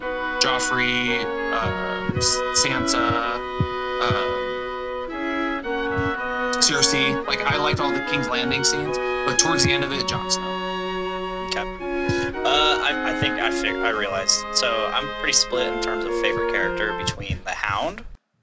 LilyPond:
<<
  \new Staff \with { instrumentName = "oboe" } { \time 4/4 \tempo 4 = 112 b'2 cis''2 | dis''4 e''4 dis''2~ | dis''4. e''4 fis''8 e''8 dis''8~ | dis''8 cis''4 dis''4 f''4 fis''8~ |
fis''8 gis''2 ais''4.~ | ais''2 gis''4 fis''4~ | fis''4 f''4 dis''2~ | dis''4 f''4 cis''4 c''4 | }
  \new Staff \with { instrumentName = "oboe" } { \time 4/4 fis'2~ fis'8 gis'8 ais'4 | b'4. ais'8 b'2~ | b'4. gis'4 fis'4.~ | fis'4. b'8 ais'8 gis'4 ais'8~ |
ais'8 dis''4 cis''2~ cis''8~ | cis''2~ cis''8 b'8 ais'4 | gis'4. ais'8 c''2~ | c''2~ c''8 ais'4 a'8 | }
  \new Staff \with { instrumentName = "viola" } { \time 4/4 dis'2 cis'4 fis'4~ | fis'4 e'4 fis'2~ | fis'4. e'4 cis'4 b8~ | b8 cis'4 gis'8 fis'8 f'8 dis'8 cis'8 |
fis'4. f'4 fis'4.~ | fis'2 f'4 fis'4 | dis'4 f'8 fis'8 gis'2~ | gis'4 f'2. | }
  \new Staff \with { instrumentName = "bassoon" } { \time 4/4 b2 ais4 fis4 | b4 cis'4 b2~ | b4. cis'4 ais4 b8~ | b8 ais4 gis4 cis'8 b8 ais8~ |
ais8 b4 cis'4 fis4.~ | fis2 cis'4 dis'4 | c'4 cis'4 gis2~ | gis4 a4 ais4 f4 | }
>>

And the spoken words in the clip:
Joffrey, um, S- Sansa, um, Cersei. Like I liked all the King's Landing scenes, but towards the end of it, Jon Snow. Okay. Uh, I, I think I fig- I realized. So I'm pretty split in terms of favorite character between the Hound